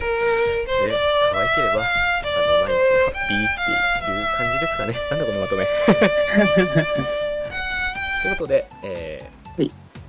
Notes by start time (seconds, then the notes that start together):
0.00 A#4
0.66 C5
0.89 D5
1.33 E5
1.78 F5
2.23 D5
2.66 C5
3.14 G5
3.57 F5
4.01 E5
4.93 D5
7.50 F#5
7.95 G5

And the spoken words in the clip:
で可愛ければあの毎日ハッピーっていう感じですかね。なんだこのまとめ。はい。ということで、えーはい